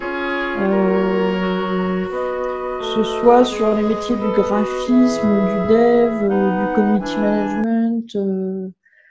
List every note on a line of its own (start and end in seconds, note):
0.00 0.69 C#4
0.00 1.38 F4
0.00 0.69 G#4
0.00 2.08 C#5
0.70 1.39 A#3
0.70 2.09 A#4
1.39 2.09 F#3
1.39 3.48 F#4
2.09 2.79 B3
2.09 7.64 B4
2.09 4.89 D#5
2.79 3.49 A3
3.48 4.18 G#3
3.48 4.18 G#4
4.18 4.88 B3
4.18 4.52 A4
4.52 4.84 F#4
4.84 6.28 E3
4.84 6.24 G#4
4.84 6.28 E5
6.27 6.98 B3
6.27 6.97 D#4
6.27 6.98 F#5
6.98 7.64 E3
6.98 7.64 D4
6.98 7.64 G#5